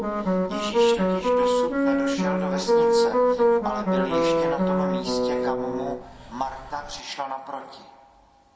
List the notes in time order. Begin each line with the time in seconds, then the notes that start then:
0.00 G#3
0.24 F#3
0.48 G#3
0.72 A#3
0.97 F#3
1.21 B3
1.69 C#4
2.17 F#3
2.66 A#3
3.10 B3
3.36 A#3
3.60 G#3
3.85 F#3
4.08 E3
4.57 F#3
5.03 B2